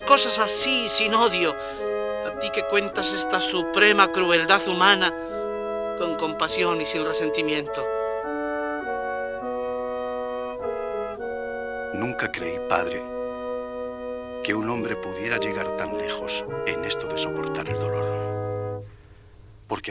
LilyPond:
<<
  \new Staff \with { instrumentName = "clarinet" } { \time 4/4 \tempo 4 = 102 dis''4 e''2 dis''4 | e''4 fis''4 gis''2~ | gis''4 e''2 cis''4~ | cis''4 e''4 fis''2 |
dis''2 e''4 fis''4~ | fis''4 dis''2.~ | dis''4 cis''4 dis''4 cis''8 b'8 | ais'2 gis'2 | }
  \new Staff \with { instrumentName = "horn" } { \time 4/4 c''4 cis''2 c''4 | cis''4 b'2.~ | b'2. a'4~ | a'4 cis''4 d''4 cis''4 |
b'2. cis''4~ | cis''4 b'2.~ | b'4 ais'2 gis'4~ | gis'4 g'4 dis'2 | }
  \new Staff \with { instrumentName = "trombone" } { \time 4/4 gis'1~ | gis'4 fis'4 e'2~ | e'1~ | e'4 a'2 fis'4~ |
fis'2 gis'4 fis'4~ | fis'1~ | fis'2 dis'2 | e'4 dis'8 cis'8 b2 | }
  \new Staff \with { instrumentName = "tuba" } { \time 4/4 gis4 cis'2 gis4 | cis'4 dis'4 e'2~ | e'4 gis2 a4~ | a2 d'4 ais4 |
b2 ais8 gis8 ais4~ | ais4 b2.~ | b4 fis4 g4 gis4 | cis4 dis4 gis,2 | }
>>